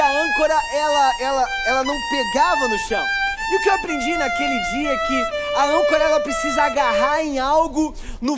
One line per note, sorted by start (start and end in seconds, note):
0.00 0.45 G#5
0.45 1.42 A#5
1.45 1.82 G5
1.85 1.92 B5
1.92 2.39 A#5
2.39 2.87 A5
2.89 3.37 G5
3.37 3.85 A5
3.87 4.83 F5
4.83 5.30 E5
5.30 6.27 D5
6.27 6.76 E5
6.76 7.24 D5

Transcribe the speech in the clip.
a âncora ela, ela, ela não pegava no chão. E o que eu aprendi naquele dia é que a âncora ela precisa agarrar em algo no